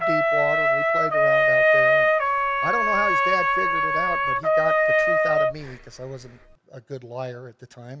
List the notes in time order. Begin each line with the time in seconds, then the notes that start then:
0.00 E5
1.11 D#5
2.19 C#5
4.43 D#5